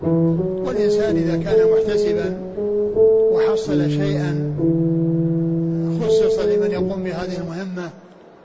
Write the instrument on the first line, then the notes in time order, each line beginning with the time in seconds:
tuba
0.02 E3
0.37 F#3
0.73 G#3
1.07 E3
1.48 A3
1.84 G#3
2.21 F#3
2.55 G#3
2.94 A3
3.65 D3
4.57 E3
6.05 A3
6.38 G#3
6.77 F#3